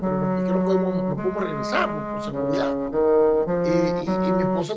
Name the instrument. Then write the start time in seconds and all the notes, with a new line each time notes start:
bassoon
0.00 F#3
1.16 G#3
2.31 C#3
2.91 D#3
3.45 F3
4.05 F#3